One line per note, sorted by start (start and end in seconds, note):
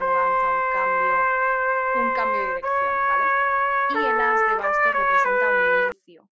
0.00 2.62 C5
2.62 3.94 C#5
3.94 4.60 A4
4.62 4.93 D5
4.93 5.24 C#5
5.24 5.90 B4